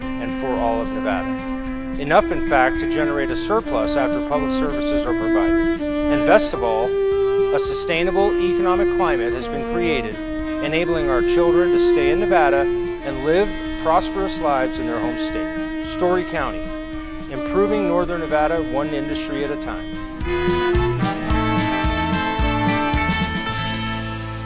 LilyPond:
\new Staff \with { instrumentName = "viola" } { \time 4/4 \tempo 4 = 83 c'2. e'4~ | e'4 d'4 c'8 d'8 e'4 | d'4 g'2 f'4~ | f'4 ais4 dis'4 f'4~ |
f'2 dis'2~ | dis'1 | d'4 dis'2. | f'4 dis'2 d'4 | }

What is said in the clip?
and for all of Nevada. Enough, in fact, to generate a surplus after public services are provided. And best of all, a sustainable economic climate has been created, enabling our children to stay in Nevada and live prosperous lives in their home state. Storey County, improving northern Nevada one industry at a time.